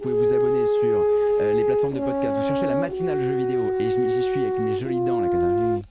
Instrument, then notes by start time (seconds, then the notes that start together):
horn
0.00 G#4
1.91 C#4
2.88 F#4
4.85 F4